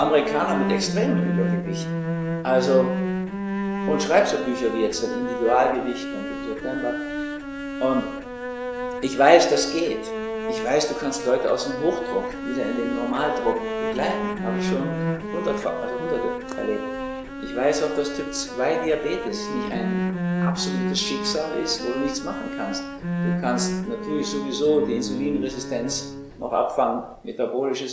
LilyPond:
\new Staff \with { instrumentName = "cello" } { \time 4/4 \tempo 4 = 73 a8 g8 f4 e4 fis4 | g4 c'4 b4 cis'4 | d'4 cis'4 b4 cis'4 | a4 ais4 b4 cis'4 |
b8 a8 gis8 fis8 e8 gis8 b4 | c'4 cis'4. b8 ais8 gis8 | fis8 f8 fis8 gis8 ais8 c'8 cis'4 | f8 fis8 gis4 gis,4 cis4 | }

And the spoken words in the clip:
Amerikaner mit extremem Übergewicht. Also, und schreib so Bücher wie jetzt ein Individualgewicht und im September. Und ich weiß, das geht. Ich weiß, du kannst Leute aus dem Hochdruck wieder in den Normaldruck begleiten. Habe ich schon hundert, also hunderte erlebt. Ich weiß auch, dass Typ 2 Diabetes nicht ein absolutes Schicksal ist, wo du nichts machen kannst. Du kannst natürlich sowieso die Insulinresistenz noch abfangen, metabolisches